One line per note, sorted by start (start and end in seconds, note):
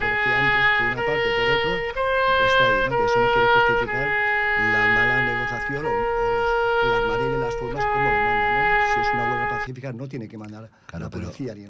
0.00 0.96 G#4
0.96 1.93 A#4
1.95 2.90 C5
2.90 3.86 A#4
3.86 5.80 G#4
5.82 7.75 A#4
7.75 9.67 G#4